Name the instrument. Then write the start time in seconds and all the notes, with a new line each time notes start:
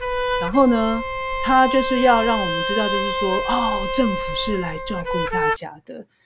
oboe
0.00 B4
0.53 C5
5.04 B4
5.30 A4